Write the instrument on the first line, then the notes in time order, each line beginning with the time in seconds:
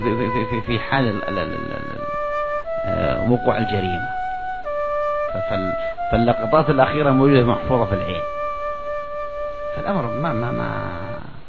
flute
0.00 B4
0.65 C#5
1.96 D5
2.64 E5
3.33 F#5
4.64 D5
5.28 E5
5.96 F5
6.25 E5
6.60 D5